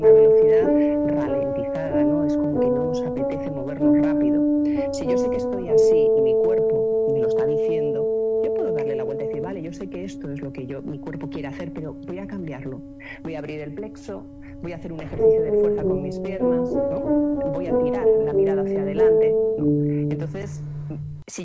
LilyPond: \new Staff \with { instrumentName = "tuba" } { \time 4/4 \tempo 4 = 95 a4 d'4 cis'4 d'4 | b4 cis'4 d'4. cis'8 | b4 a2.~ | a2. cis'4~ |
cis'1~ | cis'1 | a8 gis8 fis4 b8 cis'8 d'8 cis'8 | b8 a8 g4 a4 d4 | }